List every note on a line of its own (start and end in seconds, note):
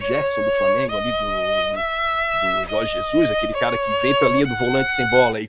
0.00 0.88 C#5
0.88 1.75 D#5
1.75 2.65 E5
2.68 3.54 D#5
3.54 4.43 C#5
4.45 5.33 F#5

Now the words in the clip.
Gerson do Flamengo, ali do, do Jorge Jesus, aquele cara que vem para a linha do volante sem bola e